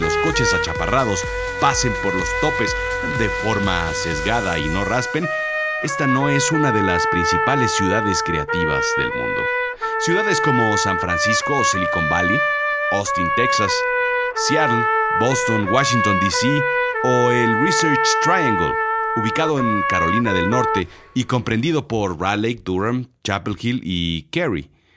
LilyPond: \new Staff \with { instrumentName = "trumpet" } { \time 4/4 \tempo 4 = 92 gis'8 ais'8 b'2.~ | b'1 | dis''4 cis''8 b'8 a'2~ | a'4 ais'4 b'4 a'4~ |
a'4 d''8 cis''8 d''2 | cis''4 b'4 a'4. b'8 | cis''4 b'4 a'2~ | a'2 cis''4 b'8 a'8 | }